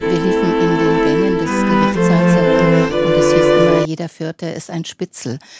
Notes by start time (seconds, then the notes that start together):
0.00 A3 C4 E4 A4
1.44 G3 B3 B4
1.94 F3 A3 A4 C5
2.42 E3 C4
2.88 D3 F4 B4 D5